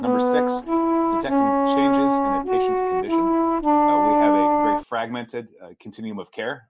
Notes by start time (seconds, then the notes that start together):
0.00 B3
0.63 E4
1.23 C#4
2.43 F#4
3.03 E4
3.60 D4